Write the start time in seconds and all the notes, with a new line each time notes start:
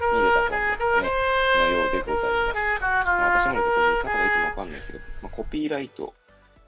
0.00 A#4
0.50 G#4
0.79 A#4
1.02 C5
2.06 A#4
2.54 G#4
2.81 F#4
3.04 F4
3.53 A#4
4.05 G#4